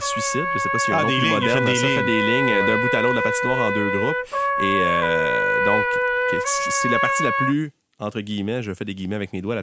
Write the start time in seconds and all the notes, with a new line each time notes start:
0.00 C#5
1.41 B4
4.31 C#5
5.01 B4
6.44 C#5